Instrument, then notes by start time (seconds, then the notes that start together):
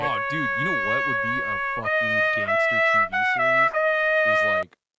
trumpet
0.01 C#5
1.83 D#5
2.46 E5
3.12 F#5
3.38 E5
3.73 D#5